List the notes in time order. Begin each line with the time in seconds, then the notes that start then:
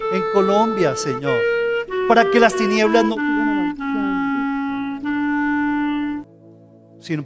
0.00 A4
1.23 A#4
1.88 F#4
2.16 G4
2.49 F#4
2.81 E4
3.13 D4
3.76 C#4
5.01 D4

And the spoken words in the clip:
en Colombia, Señor. Para que las tinieblas no sigan avanzando, sino